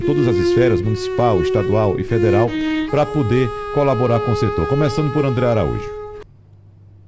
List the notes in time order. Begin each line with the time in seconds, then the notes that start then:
0.01 F4
0.83 F#4
2.09 F4
2.47 D#4
2.87 G#4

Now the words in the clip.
todas as esferas, municipal, estadual e federal, para poder colaborar com o setor. Começando por André Araújo.